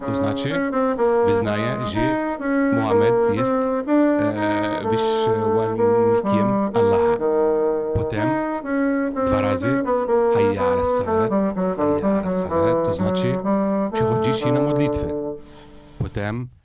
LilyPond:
\new Staff \with { instrumentName = "bassoon" } { \time 4/4 \tempo 4 = 125 cis4 cis'8 c'8 ais4 gis4 | dis'4 cis'4 ais4 c'4 | d'4 dis'4 a2 | ais4 g4 ais4 dis4~ |
dis4 dis'4 cis'4 c'4 | cis'8 b8 ais4 b4 a8 g8 | fis8 d8 g8 fis8 e4 fis4 | g4 a4 d2 | }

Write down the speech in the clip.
to znaczy wyznaje, że Muhammad jest e, wysłannikiem Allaha. Potem dwa razy Hayya ala salat, Hayya ala salat, to znaczy przychodzisz na modlitwę. Potem